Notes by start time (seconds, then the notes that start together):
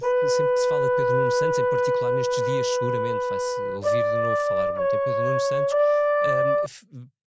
0.01 B4
3.82 D5
4.76 C#5
5.71 D5